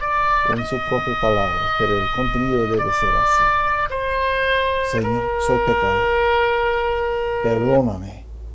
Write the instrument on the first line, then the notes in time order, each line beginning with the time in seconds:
oboe
0.00 D5
0.57 D#5
2.78 D5
3.90 C5
5.02 A#4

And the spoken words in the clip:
o en su propia palabra, pero el contenido debe ser así. Señor, soy pecador. Perdóname.